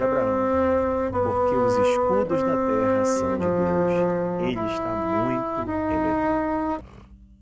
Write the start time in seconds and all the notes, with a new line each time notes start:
0.00 C4
1.12 B3
2.28 C4
3.38 F3
4.54 E4
5.66 D#4